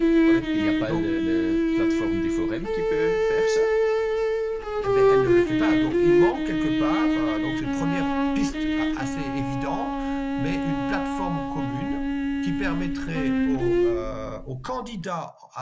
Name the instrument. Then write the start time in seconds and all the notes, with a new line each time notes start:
viola
0.00 E4
0.42 D#4
0.90 E4
2.64 A4
4.62 G#4
4.83 G4
5.26 F4
5.45 D#4
5.91 F4
6.33 D#4
7.63 C#4
8.53 D#4
8.98 C#4
13.12 C4
13.59 F4